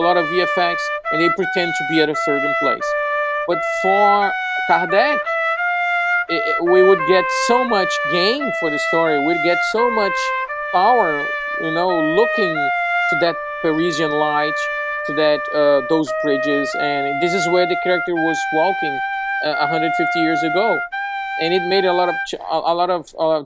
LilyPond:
\new Staff \with { instrumentName = "trumpet" } { \time 4/4 \tempo 4 = 86 d''4. e''8 fis''4 e''4 | d''4 e''4 fis''4 d''8 e''8 | f''4 e''8 d''8 c''4 d''4 | e''4 f''4 c''4 d''4~ |
d''4 dis''4 f''4 d''4~ | d''2. dis''4 | f''2 g''2 | f''2 g''2 | }